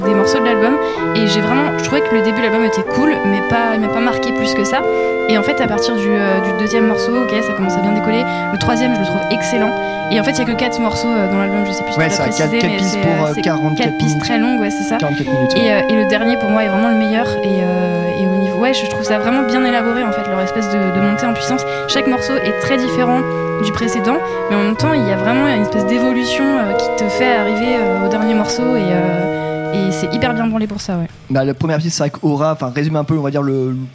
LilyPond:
<<
  \new Staff \with { instrumentName = "trumpet" } { \time 4/4 \tempo 4 = 63 a'4 b'4 c''4 d''4 | e''4 f''4 d''4. dis''8 | f''4 g''2 f''4~ | f''2 g''2 |
gis''4 g''4 gis''2 | fis''4 f''2 dis''4 | cis''2 b'4 dis''4 | f''4. fis''2~ fis''8 | }
  \new Staff \with { instrumentName = "horn" } { \time 4/4 e'4 gis'4 a'4 g'4~ | g'4 f'2 ais'4~ | ais'1~ | ais'1 |
c''4 cis''4 c''2~ | c''4 cis''2 b'4~ | b'4 ais'4 fis'2 | b'4 ais'2. | }
  \new Staff \with { instrumentName = "trombone" } { \time 4/4 c'4 e'2 d'4 | c'2 ais8 a8 ais8 c'8 | d'4 dis'2 d'4~ | d'2 dis'2~ |
dis'1 | gis'1~ | gis'4 fis'8 e'8 dis'2~ | dis'4 d'4 dis'2 | }
  \new Staff \with { instrumentName = "tuba" } { \time 4/4 a4 e4 a4 b4 | c'4 a4 ais4 g4 | f4 dis8 f8 g8 dis8 ais4~ | ais2 dis'4 d'4 |
c'4 ais4 gis2~ | gis4 cis'4 cis4 gis8 fis8 | e4 fis4 b,4 b4 | ais8 gis8 ais4 dis2 | }
>>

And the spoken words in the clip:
des morceaux de l'album. Et j'ai vraiment, je trouvais que le début de l'album était cool, mais pas, il m'a pas marqué plus que ça. Et en fait, à partir du, euh, du deuxième morceau, ok, ça commence à bien décoller. Le troisième, je le trouve excellent. Et en fait, il y a que quatre morceaux euh, dans l'album, je sais plus si Ouais, tu ça précisé, quatre mais pistes pour, euh, euh, c'est 44 quatre pistes minutes. très longues, ouais, c'est ça. 44 minutes. ouais. Et, euh, et le dernier pour moi est vraiment le meilleur et, euh, et au niveau ouais je trouve ça vraiment bien élaboré en fait leur espèce de, de montée en puissance chaque morceau est très différent du précédent mais en même temps il y a vraiment une espèce d'évolution euh, qui te fait arriver euh, au dernier morceau et, euh, et c'est hyper bien branlé pour ça ouais. Bah, la première pièce, c'est vrai qu'Aura, enfin, résume un peu, on va dire, le,